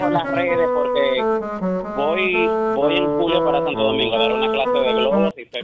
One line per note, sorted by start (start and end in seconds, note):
0.00 0.20 D4
0.23 0.46 C#4
0.46 1.15 B3
1.16 1.40 A3
1.40 1.60 G#3
1.60 1.83 F#3
1.83 2.29 G#3
2.32 2.78 A3
2.79 3.25 D3
3.26 3.71 E3
3.71 4.13 A2
4.13 4.59 A3
4.63 4.84 B3
4.84 5.07 A3
5.10 5.31 G3